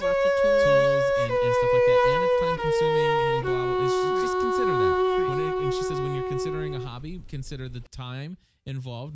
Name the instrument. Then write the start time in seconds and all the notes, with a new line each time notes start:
violin
0.00 C#5
1.28 B4
2.57 A#4
3.42 F#4